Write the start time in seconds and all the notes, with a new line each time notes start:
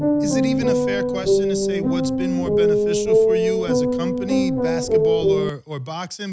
0.00 D4
0.30 C4
0.62 B3
1.24 G3
1.83 C4
2.45 G#3
3.05 A3
3.67 B3
4.28 C4
4.56 B3
4.89 A3
5.22 G3